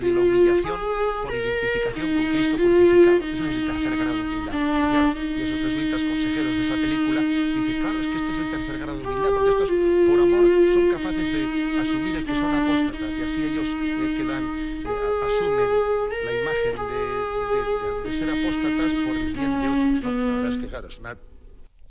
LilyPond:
\new Staff \with { instrumentName = "viola" } { \time 4/4 \tempo 4 = 93 f'4 gis'4 ais'4 dis'4 | f'4 dis'2 d'4 | dis'1~ | dis'2 g'4 f'4~ |
f'4 dis'2 d'4 | dis'2. gis'4~ | gis'4 ais'4 gis'2 | dis'2 cis'4 b4 | }